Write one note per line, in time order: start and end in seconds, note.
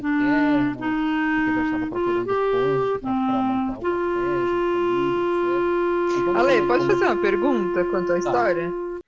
0.00 0.75 D4
0.78 1.91 D#4
1.92 2.25 F4
2.25 3.00 G4
3.01 3.76 C4
3.81 9.01 F4